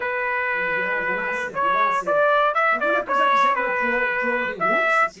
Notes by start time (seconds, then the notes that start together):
0.00 B4
1.54 C#5
2.06 D5
2.54 E5
2.80 D5
3.07 C#5
3.55 B4
4.59 E5